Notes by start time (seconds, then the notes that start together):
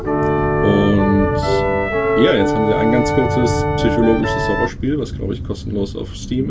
0.00 D3 A3 F#4 D5
0.96 F#3 D4 A4
1.41 G3 B4 E5
1.89 A3 C#4 A4
2.35 D3 D4 F#5
3.78 D4
4.01 G5
4.21 C#4 E4 A5